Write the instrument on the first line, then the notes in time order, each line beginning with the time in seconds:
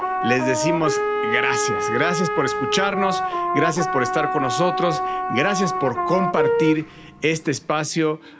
trombone
0.00 F#4
0.39 D#4
0.82 G#4
2.91 F#4
3.32 F4
3.78 F#4
5.94 F4
6.34 A#4